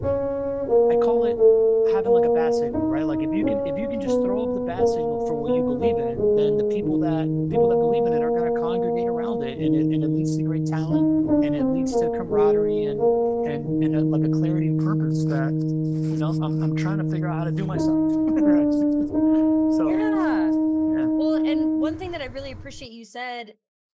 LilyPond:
\new Staff \with { instrumentName = "tuba" } { \time 4/4 \tempo 4 = 88 cis'4 ais4 a4 ais4 | dis'4 cis'4 b4 ais4 | b8 ais8 gis4 dis4 ais4~ | ais2 dis2 |
dis'8 d'8 c'8 ais8 gis4 ais4 | dis1~ | dis2 dis'4 d'4 | dis'1 | }